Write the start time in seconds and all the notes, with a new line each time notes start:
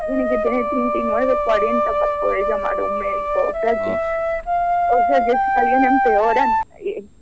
0.00 D#5
0.44 D5
3.53 E5
4.45 F5
5.32 G5
6.18 A5